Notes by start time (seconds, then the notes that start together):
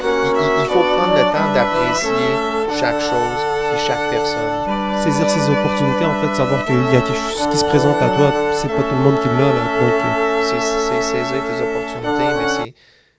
0.00 A#3 C#4 F#4 F#5
0.35 E5
0.67 B3 D4 D5
0.99 F#3
1.33 G3 B4 E5
1.70 E3
2.00 A3 C#4 A4
2.67 D3 D4 F#5
4.65 G3 B4 D5
6.02 E5
6.65 A3 C#4 A4
7.36 D3 D4 F#5
7.68 E3
8.00 F#3
8.32 D3
8.66 A3 C#4 E5
12.01 D3 D4 F#5
12.33 C#4